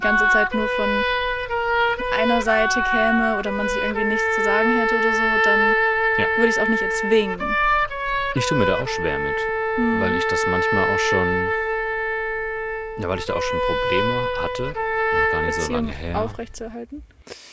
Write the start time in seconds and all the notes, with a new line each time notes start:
0.00 F#4
0.51 B4
1.49 A#4
1.97 B4
2.45 F#4
3.44 B4
3.93 A4
7.38 D5
7.89 C#5
8.35 B4
8.85 A4
13.27 B4
14.74 A4